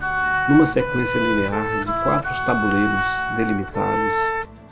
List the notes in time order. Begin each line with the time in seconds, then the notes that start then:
0.00 F#4
0.78 B4
1.51 A4
1.85 E4
2.23 F#4
3.73 A4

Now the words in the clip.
numa sequência linear de quatro tabuleiros delimitados